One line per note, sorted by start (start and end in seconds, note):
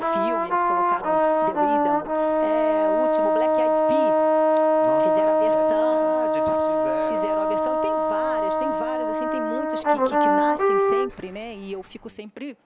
0.00 0.50 E4
0.50 1.01 F4
1.04 1.54 D#4
1.54 2.04 D4
2.05 9.85 D#4
9.85 9.96 D4
9.96 10.09 C4
10.10 10.59 D4
10.59 11.09 G4